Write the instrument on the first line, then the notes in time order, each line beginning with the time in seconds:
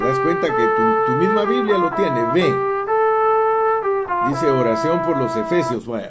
trombone
0.00 G4
0.48 A4
1.44 G4
1.70 F4
1.91 E4
2.40 G4
2.87 A4
3.82 G4
4.08 F4
4.33 E4